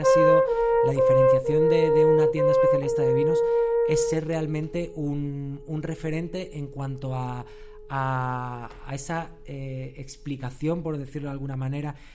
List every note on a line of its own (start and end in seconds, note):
0.02 0.47 C5
0.47 0.94 A#4
0.95 1.42 C5
1.44 2.35 A#4
2.35 2.82 C5
2.83 4.23 A#4
4.23 10.33 G#4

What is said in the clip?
ha sido la diferenciación de, una tienda especialista de vinos es ser realmente un, referente en cuanto a, a, esa eh, explicación, por decirlo de alguna manera,